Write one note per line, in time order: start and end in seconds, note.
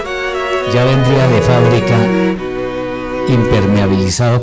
0.00 0.58 A#3
0.00 0.90 F#4
0.00 0.90 C#5
0.00 0.33 F#5
0.33 0.62 E5
0.58 1.17 B3
0.58 1.20 D#5
0.91 1.05 G#4
0.91 1.77 B4
1.07 1.21 A4
1.18 1.76 E3
1.18 1.80 G#4
1.18 2.36 C#5
1.77 2.36 F#3
1.77 2.09 F#4
1.77 2.36 A#4
2.09 2.36 E4
2.36 4.10 B2
2.36 4.10 D#4
2.36 4.10 F#4
2.36 4.10 B4